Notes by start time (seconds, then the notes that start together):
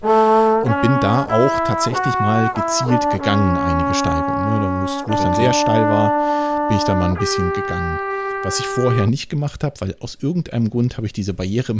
0.02 A3
0.66 C#4
1.28 E4
1.94 F#4
2.55 E4
2.88 D4
3.18 C#4
5.07 D4
7.15 G4